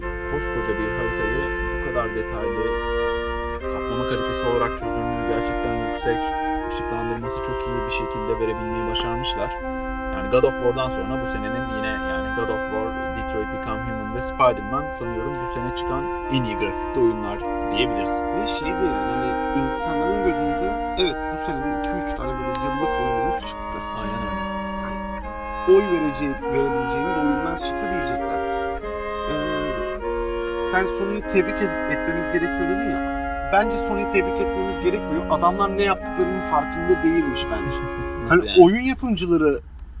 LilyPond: <<
  \new Staff \with { instrumentName = "flute" } { \time 4/4 \tempo 4 = 50 c''2 d''4 dis''4 | f''4 g''8 gis''8 ais''4 a''4 | g''1~ | g''8 a''2 f''4 g''8~ |
g''8 f''4 g''4 gis''8 g''8 ais''8~ | ais''4 gis''4 fis''4 f''4 | dis''4 cis''4 dis''4 f''4~ | f''4 dis''2 cis''4 | }
  \new Staff \with { instrumentName = "oboe" } { \time 4/4 a'2 ais'4 c''4 | ais'2 c''2~ | c''1~ | c''2~ c''8 ais'4.~ |
ais'2~ ais'8 c''4 cis''8~ | cis''4 c''4 ais'4 gis'8 ais'8 | c''4 ais'4 gis'2 | ais'2 gis'2 | }
  \new Staff \with { instrumentName = "clarinet" } { \time 4/4 f'2. g'4 | f'4 dis'8 f'8 g'4 f'4 | e'1~ | e'8 f'2. dis'8~ |
dis'8 d'4 dis'2~ dis'8~ | dis'2 cis'8 dis'8 f'8 g'8 | gis'8 fis'8 f'4 dis'4 cis'4~ | cis'2 c'4 f'4 | }
  \new Staff \with { instrumentName = "bassoon" } { \time 4/4 f2 ais4 c'4 | d'4 dis'4 e'4 f'4 | c'1~ | c'8 f'4 dis'4 d'4 c'8~ |
c'8 ais4 dis'8 d'8 c'8 ais8 gis8 | g4 gis4 ais8 c'8 cis'4 | gis4 ais4 c'4 cis'4 | ais4 fis4 gis4 cis4 | }
>>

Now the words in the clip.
koskoca bir haritayı bu kadar detaylı kaplama kalitesi olarak çözünürlüğü gerçekten yüksek, ışıklandırması çok iyi bir şekilde verebilmeyi başarmışlar. Yani God of War'dan sonra bu senenin yine yani God of War, Detroit Become Human ve Spider-Man sanıyorum bu sene çıkan en iyi grafikli oyunlar diyebiliriz. Ve şey de yani hani insanların gözünde evet bu senede 2-3 tane böyle yıllık oyunumuz çıktı. Aynen öyle. Oy vereceği, verebileceğimiz oyunlar çıktı diyecekler. Ee, sen Sony'yi tebrik ed- etmemiz gerekiyor dedin ya. Bence Sony'yi tebrik etmemiz gerekmiyor. Adamlar ne yaptıklarının farkında değilmiş bence. Hani yani? oyun yapımcıları